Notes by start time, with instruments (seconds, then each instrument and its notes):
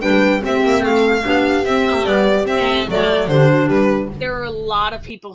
0.00 double bass G3, clarinet D4, horn B4, violin G5
0.40 clarinet C4, double bass C4, horn G4, violin E5
0.63 double bass A#3
0.83 double bass A3, horn A4, violin F5
1.23 double bass B3, clarinet D4, horn G4
1.64 double bass C4, clarinet C4, violin E5
2.04 clarinet G3, double bass B3, violin D5
2.44 clarinet C4, double bass C4, violin E5
2.88 double bass F#3, clarinet A3, horn A4, violin D5
3.27 double bass D3, clarinet D4, horn G4, violin C5
3.50 horn F#4
3.66 double bass G3, horn G4, violin B4